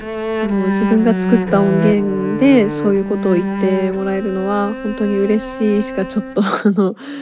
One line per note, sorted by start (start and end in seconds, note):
0.00 0.49 A3
0.49 0.97 G3
0.97 1.47 F#3
1.49 1.95 E3
1.95 2.94 D3
2.95 3.93 G3
3.94 6.37 C4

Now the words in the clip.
あの自分が作った音源でそういうことを言ってもらえるのは本当に嬉しいしかちょっと あの